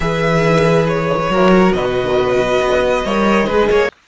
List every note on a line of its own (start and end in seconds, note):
0.00 1.28 E3
0.00 1.30 G#4
0.00 1.31 B4
0.00 0.87 E5
0.88 1.72 C#5
1.29 1.71 F#3
1.29 3.05 F#4
1.29 1.75 A#4
1.71 2.58 B2
1.71 3.05 B4
1.71 3.89 D#5
2.61 3.04 B3
3.04 3.47 G3
3.04 3.49 A#4
3.04 3.46 C#5
3.46 3.68 G#3
3.46 3.89 G#4
3.46 3.68 B4
3.70 3.89 A#3
3.70 3.89 C#5